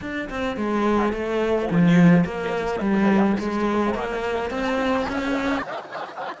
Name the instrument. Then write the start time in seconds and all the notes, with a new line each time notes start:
cello
0.01 D4
0.29 C4
0.56 G#3
1.12 A3
1.70 F3
2.24 A#3
2.80 G3
3.39 G#3
3.94 A#3
4.50 C4
5.08 C#4